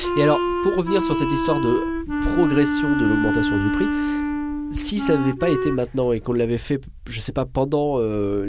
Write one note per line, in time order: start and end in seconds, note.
0.00 0.82 F4
0.82 2.05 E4
2.05 4.91 D4
4.94 5.35 C#4
5.36 5.77 F#4